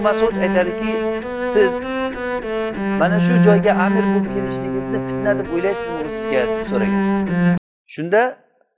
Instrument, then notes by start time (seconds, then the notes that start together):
cello
0.00 A3
0.31 G3
0.62 A3
1.22 B3
1.82 C4
2.13 B3
2.42 A3
2.76 G3
3.03 F3
3.64 G3
4.26 C3
5.45 A#3
6.05 A3
6.66 G3
7.28 F3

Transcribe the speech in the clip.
masud aytadiki siz mana shu joyga amir bo'lib kelishligingizni fitna deb o'ylaysizmi o'zizga? deb so'ragan. Shunda